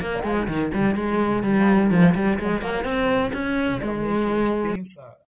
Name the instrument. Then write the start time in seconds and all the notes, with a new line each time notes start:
cello
0.00 A#3
0.23 G#3
0.47 D#3
0.74 G3
0.95 G#3
1.43 G3
1.90 F3
2.14 G3
2.39 G#3
2.61 A#3
2.84 C4
3.33 C#4
3.82 G#3